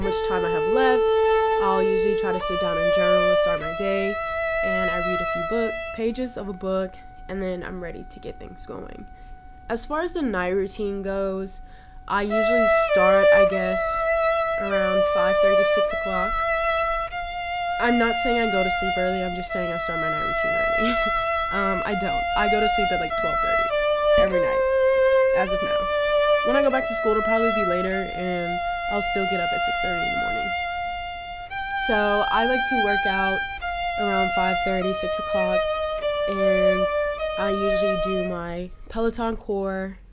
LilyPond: \new Staff \with { instrumentName = "violin" } { \time 4/4 \tempo 4 = 50 a'2 d''4 e''4~ | e''4 fis''2.~ | fis''2~ fis''16 e''8 d''8 e''8.~ | e''16 d''4 e''4 f''4.~ f''16~ |
f''16 e''2 f''4 e''8 d''16~ | d''16 c''4 d''4 e''4 f''8.~ | f''2~ f''16 g''4.~ g''16 | f''4 dis''4 d''4 dis''4 | }